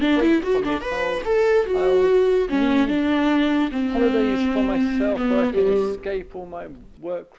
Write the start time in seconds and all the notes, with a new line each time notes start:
0.00 D4
0.20 E4
0.42 F#4
0.63 D4
0.81 B4
1.24 A4
1.65 F#4
2.49 C#4
2.87 D4
3.71 C4
5.16 B3
5.53 G3